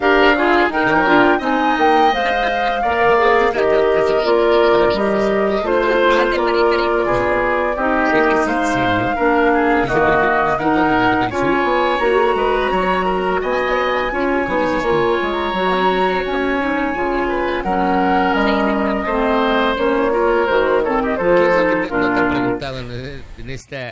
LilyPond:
<<
  \new Staff \with { instrumentName = "flute" } { \time 4/4 \tempo 4 = 85 f''4 g''4 gis''8 g''8 f''4~ | f''4 dis''4 d''4 dis''4 | c''4 d''2 dis''4 | f''2 dis''4 fis''4 |
gis''4 ais''2 gis''4~ | gis''4.~ gis''16 ais''4~ ais''16 gis''4~ | gis''4 fis''4 dis''2 | cis''4 c''8 cis''16 dis''16 c''4 ais'4 | }
  \new Staff \with { instrumentName = "oboe" } { \time 4/4 ais'8 gis'8 ais'4 dis''2 | d''4 ais'2. | c''4 ais'4 gis'4 g'4 | c''4 ais'8 gis'8 fis'4 ais'4 |
cis''4. b'8 cis''8 ais'8 dis''4 | cis''1~ | cis''8 b'8 ais'2 c''4~ | c''8 ais'4 a'16 g'16 a'4 f'4 | }
  \new Staff \with { instrumentName = "clarinet" } { \time 4/4 g'8 f'8 dis'8 f'8 dis'4 c''4 | ais'8 gis'8 g'4 f'4 g'4 | f'2. dis'4~ | dis'4 d'4 ais4 dis'4 |
f'4 fis'2. | f'8 dis'8 f'4 fis'4. dis'8 | f'4 cis'2 c'4 | cis'8 f'8 fis'8 c'8 f'8 dis'8 d'4 | }
  \new Staff \with { instrumentName = "bassoon" } { \time 4/4 d'4 dis'8 d'8 c'8 ais8 gis4 | ais4 dis4 ais4 g4 | a4 ais4 b4 c'8 ais8 | gis4 ais4 dis4 dis'4 |
cis'8 b8 ais8 gis8 fis4 b4 | cis'8 b8 ais8 gis8 fis4 cis'4 | cis4 fis4 g4 a4 | ais4 dis4 f4 ais,4 | }
>>